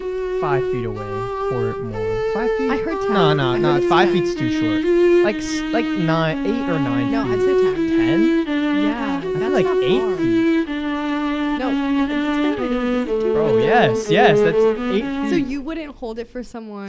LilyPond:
\new Staff \with { instrumentName = "viola" } { \time 4/4 \tempo 4 = 124 fis'2 g'2 | a'2 g'4 f'4~ | f'4 dis'4 f'4 dis'4~ | dis'4 cis'2 fis'4 |
e'4. d'4 cis'8 fis'4~ | fis'4 e'4 d'2 | cis'4 d'4 b4 a4~ | a4 gis4 a8 b8 cis'4 | }